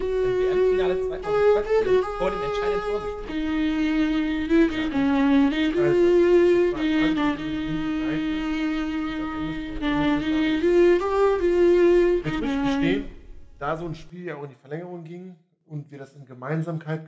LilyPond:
\new Staff \with { instrumentName = "viola" } { \time 4/4 \tempo 4 = 147 fis'2. gis'4 | a'8 fis'8 gis'2. | dis'2. e'8 dis'8 | cis'4. dis'8 f'2~ |
f'8 dis'4 d'8 dis'2~ | dis'1 | d'4 dis'4 f'4 g'4 | f'2 dis'8 cis'4. | }